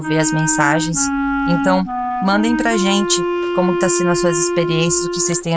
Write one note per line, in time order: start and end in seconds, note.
0.00 0.91 D#4
0.91 1.82 C#4
1.83 2.27 B3
2.27 2.69 D#4
2.69 5.42 F4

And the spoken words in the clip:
ver as mensagens. Então, mandem pra gente como está sendo as suas experiências, o que vocês têm